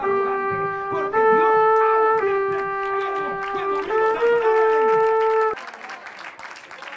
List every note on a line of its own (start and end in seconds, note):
0.02 1.12 G4
1.12 2.19 A4
2.19 3.86 G4
3.89 4.17 A4
4.18 4.43 A#4
4.43 5.54 A4